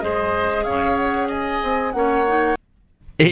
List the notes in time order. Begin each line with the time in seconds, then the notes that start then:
0.00 G#3 G#4 C5 D#5
0.64 C#4 C#5 F5
0.95 F#5
1.28 D#5 G#5
1.62 C4
1.92 A#3 C#4 C#5 F#5
2.27 D#4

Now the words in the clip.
ends is kind of ridiculous. It,